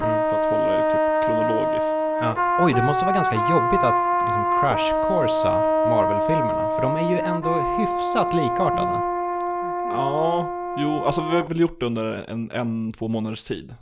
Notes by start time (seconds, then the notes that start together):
0.00 D#4
2.35 F4
2.72 F#4
3.35 F4
4.71 D#4
7.41 F4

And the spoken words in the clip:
Mm. För att hålla det typ kronologiskt. Ja. Oj, det måste vara ganska jobbigt att liksom crash-coursa Marvel-filmerna. För de är ju ändå hyfsat likartade. Mm. Ja, jo, alltså vi har väl gjort det under en, en två månaders tid.